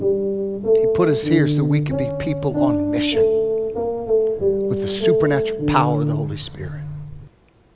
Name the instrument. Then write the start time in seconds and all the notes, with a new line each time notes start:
tuba
0.00 G3
0.64 A3
1.23 D3
1.90 C#4
2.53 D4
3.12 A3
3.75 A#3
4.06 A3
4.39 G3
5.00 A3
5.59 D3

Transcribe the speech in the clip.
He put us here so we could be people on mission with the supernatural power of the Holy Spirit.